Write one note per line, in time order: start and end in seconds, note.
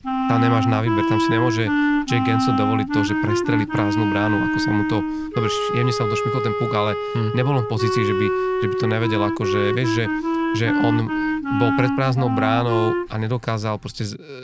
0.03 0.83 C4
0.83 1.63 E4
1.63 2.04 D4
2.06 2.87 C4
2.87 3.06 D4
3.06 3.27 D#4
3.27 3.44 F4
3.44 3.64 D4
3.67 5.30 D#4
5.31 7.75 G#4
7.75 8.98 F#4
8.98 9.38 E4
9.38 9.79 F#4
9.79 9.99 E4
10.01 10.21 D#4
10.21 10.61 E4
10.62 11.03 D4
11.04 11.40 D#4
11.40 12.01 C#4
12.01 12.12 C4
12.15 12.23 A#3
12.23 12.64 C4
12.64 13.05 F4